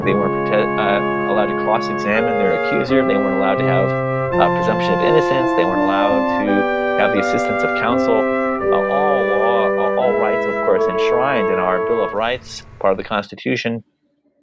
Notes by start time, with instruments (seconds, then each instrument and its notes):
0.00 tuba C#3, trombone G#3, horn F4, trumpet C#5
2.13 tuba A#3, trombone G#4, horn C#5, trumpet F5
2.86 tuba C4, trombone G4, horn C5, trumpet E5
3.56 tuba C3
4.30 tuba F3, trombone F4, trumpet A5
5.01 tuba F4
5.35 tuba E4
5.72 tuba D4, horn D5
6.09 tuba C4
6.43 tuba B3, trombone G4, trumpet G5
7.16 trumpet F5
7.86 tuba C4, horn C5, trumpet E5
8.58 tuba G3, horn B4, trumpet D5
10.00 tuba G#3, trombone E4, trumpet E5
10.73 tuba A3, horn A4, trumpet C#5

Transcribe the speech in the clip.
They weren't prote- uh, allowed to cross examine their accuser. They weren't allowed to have presumption of innocence. They weren't allowed to have the assistance of counsel uh, all law, all rights, of course, enshrined in our Bill of Rights, part of the Constitution.